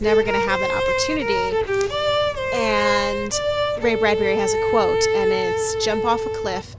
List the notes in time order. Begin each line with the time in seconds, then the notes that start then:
0.04 A4
0.25 A#4
0.48 C5
1.19 A#4
1.51 A4
1.67 G4
1.89 D5
2.35 C5
3.30 D5
3.80 A4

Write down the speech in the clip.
never going to have that opportunity. And Ray Bradbury has a quote, and it's "Jump off a cliff